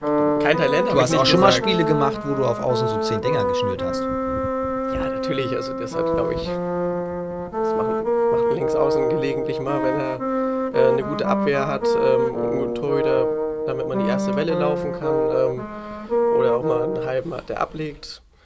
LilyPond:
\new Staff \with { instrumentName = "bassoon" } { \time 4/4 \tempo 4 = 112 d4 b4 c'4 a4 | gis4 a4 b4 c'4~ | c'2. e4 | f2 a4 ais4 |
dis2 dis'4 c'4 | ais8 gis8 g8 gis8 ais4 ais,4 | dis2 g4 f4 | dis4 gis4 ais4 dis4 | }